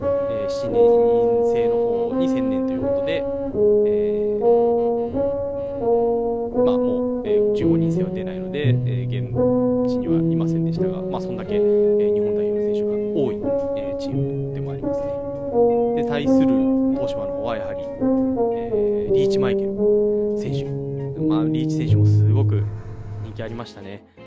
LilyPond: \new Staff \with { instrumentName = "tuba" } { \time 4/4 \tempo 4 = 85 cis'4 ais2 c'4 | cis'4 gis4~ gis16 ais4 cis'8.~ | cis'16 ais4 b4 gis8 e8 fis8.~ | fis16 b,4 b4 e4 fis8.~ |
fis16 gis2~ gis8. cis'4 | cis4 cis'4 ais4 c'4 | cis'4. c'8 ais8 gis8 g4 | gis4 cis4 dis4 gis,4 | }